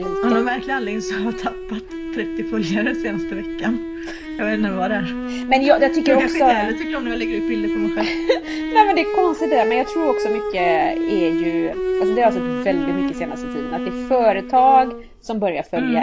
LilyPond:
\new Staff \with { instrumentName = "viola" } { \time 4/4 \tempo 4 = 128 g'4 fis'2. | e'1~ | e'4 dis'4 b2 | e'2 dis'4 e'4~ |
e'2 dis'4 gis'4 | a'4 gis'4. fis'8 e'4~ | e'4 fis'4 b4 cis'4 | b2. ais4 | }